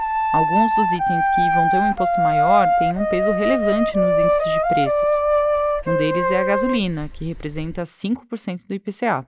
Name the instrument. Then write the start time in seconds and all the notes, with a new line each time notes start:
flute
0.00 A5
0.98 G5
1.96 F5
2.95 D#5
3.93 D5
4.39 D#5
4.63 F5
4.85 D5
5.85 C5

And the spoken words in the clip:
Alguns dos itens que vão ter um imposto maior têm um peso relevante nos índices de preços. Um deles é a gasolina, que representa 5% do IPCA.